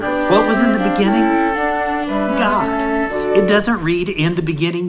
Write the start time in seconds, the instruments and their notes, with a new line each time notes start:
0.00 bassoon B3, viola D4, oboe G4, flute D5
0.51 bassoon C4, viola C4, flute E5
0.78 viola D4, flute F5
1.01 bassoon C#4, viola E4, oboe A4, flute G5
1.54 viola D4, bassoon D4, flute F#5
2.06 bassoon G3, oboe B4, flute E5
2.29 viola C#4
2.46 viola B3
2.55 bassoon A3, viola C#4, oboe A4
3.09 bassoon D3, viola F#4, flute D5